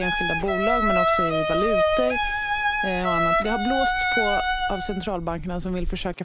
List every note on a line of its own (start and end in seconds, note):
0.00 0.41 G#5
0.47 1.29 E5
1.29 2.09 D#5
2.09 3.02 G#5
3.04 3.44 E5
3.44 5.09 F#5